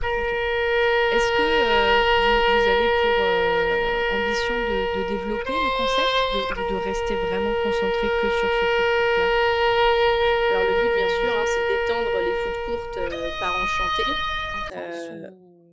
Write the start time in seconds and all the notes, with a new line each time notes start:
0.02 A#4
5.45 C5
6.56 A#4
13.11 D#5